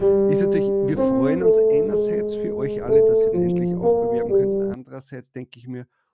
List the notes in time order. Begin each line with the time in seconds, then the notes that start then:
0.00 G3
0.97 C4
1.40 A3
1.87 G#3
2.87 A3
3.33 F3
3.82 A#3
4.29 G3